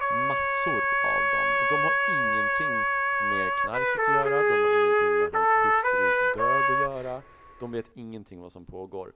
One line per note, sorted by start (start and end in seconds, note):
0.00 3.72 C#5
3.73 3.98 B4
3.98 4.24 A4
4.25 5.31 G#4
5.33 5.83 A4
5.83 6.36 B4
6.38 6.91 C#5